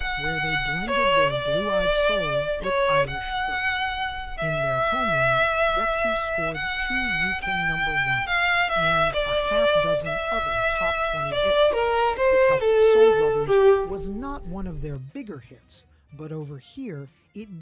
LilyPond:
\new Staff \with { instrumentName = "violin" } { \time 4/4 \tempo 4 = 138 fis''2 cis''4 d''4~ | d''2 cis''4 fis''4~ | fis''2 e''2~ | e''2. fis''4~ |
fis''4 g''2 f''4 | e''4 d''2 e''4~ | e''2 d''4 ais'4 | c''4 a'2 g'4 | }